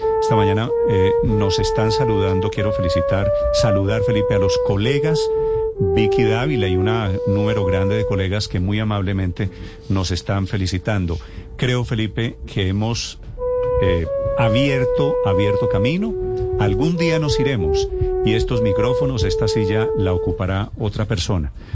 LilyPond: \new Staff \with { instrumentName = "horn" } { \time 4/4 \tempo 4 = 94 a'4 ais'4 a'2 | cis''4 d''4 b'4. a'8~ | a'4 g'4 fis'4 b'4~ | b'4 a'2.~ |
a'1~ | a'4 b'4 cis''4 b'4~ | b'4 fis'4. b'8 a'8 g'8 | fis'4 b'4 a'2 | }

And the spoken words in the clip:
Esta mañana eh, nos están saludando, quiero felicitar, saludar Felipe a los colegas Vicky Dávila y un número grande de colegas que muy amablemente nos están felicitando. Creo, Felipe, que hemos eh, abierto, abierto camino. Algún día nos iremos y estos micrófonos, esta silla la ocupará otra persona.